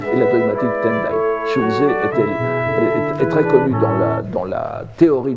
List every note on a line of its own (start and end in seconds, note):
0.00 1.06 G#3
0.00 0.53 B3
0.00 1.07 B4
0.00 0.53 E5
0.53 1.58 E4
0.53 1.09 D5
1.07 1.60 A3
1.07 2.37 A4
1.07 1.87 C#5
1.60 2.12 F#3
1.60 2.12 F#4
1.87 2.11 D5
2.11 2.38 C#3
2.11 3.43 E4
2.11 3.17 E5
2.37 2.65 B2
2.37 2.63 G#4
2.65 2.91 C#3
2.65 3.17 A4
2.91 3.18 D3
3.17 3.69 E3
3.17 3.71 G#4
3.17 3.70 B4
3.43 3.69 D4
3.69 4.22 A2
3.69 4.23 C#4
3.69 4.25 E4
3.69 4.24 A4